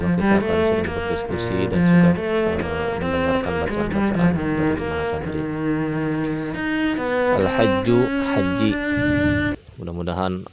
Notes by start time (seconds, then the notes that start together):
0.00 F3
0.20 G3
0.41 A3
0.86 A#3
1.29 A#2
1.73 F3
2.15 A3
2.61 A#3
3.01 C4
3.44 A#3
3.69 G#3
3.92 G3
4.14 F3
4.34 D#3
4.77 A#3
5.25 D#3
6.54 D#4
6.97 B3
7.41 C4
7.86 C#4
8.69 D4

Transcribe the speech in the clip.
Allah kita akan sering berdiskusi dan suka e, mendengarkan bacaan-bacaan dari mahasantri. Al-Hajju Haji. Mudah-mudahan